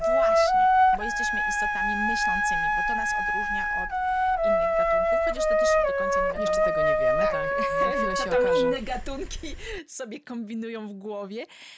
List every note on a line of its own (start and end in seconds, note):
0.00 0.47 E5
0.47 0.96 F#5
0.98 3.89 G#5
3.89 4.36 F#5
4.36 5.34 E5
5.35 5.83 D#5
5.83 6.32 C#5
6.34 7.31 D#5
7.31 8.28 C#5
8.29 8.77 B4